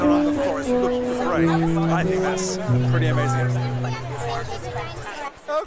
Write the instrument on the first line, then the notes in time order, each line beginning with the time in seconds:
tuba
0.00 D4
0.35 C#4
0.65 B3
1.33 E3
2.02 F#3
2.67 B2